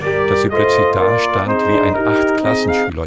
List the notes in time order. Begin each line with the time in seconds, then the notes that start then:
0.00 G3 G4 A#4 D5
0.49 A3 F4 C5 D#5
0.97 A#3 A#4 D5
1.45 C4 D#4 G#4 C5
1.71 D4
1.93 D#4 G4 A#4
2.42 C4 G#4 D#5
2.67 F5